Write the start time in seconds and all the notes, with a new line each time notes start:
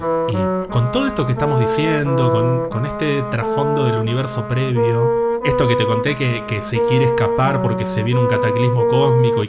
0.00 E3
0.32 F#3
0.68 G#3
1.35 A3
2.03 E3
2.69 G#3
3.39 A3
4.05 G#3
4.74 A#3
5.39 B3
6.05 G#3
6.73 A#3
7.42 F#3
8.10 B3
8.76 A#3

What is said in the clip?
Y con todo esto que estamos diciendo, con, con este trasfondo del universo previo, esto que te conté que, que se quiere escapar porque se viene un cataclismo cósmico y